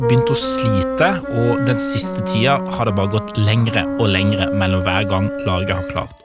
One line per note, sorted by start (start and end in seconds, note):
0.00 0.39 A#3
0.39 1.20 C4
1.21 2.01 C#4
2.01 2.82 F#3
2.83 3.64 G#3
3.64 6.06 C#4